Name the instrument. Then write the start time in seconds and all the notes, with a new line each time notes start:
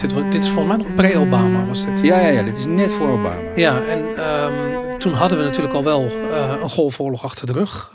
cello
0.00 G3
0.88 F#3
1.64 G3
2.49 G#3
3.33 A3
4.19 B3
5.00 C4
5.83 A3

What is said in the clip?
Dit, dit is volgens mij nog pre-Obama was dit. Ja, ja, ja, dit is net voor Obama. Ja, en ehm, toen hadden we natuurlijk al wel eh, een golfoorlog achter de rug.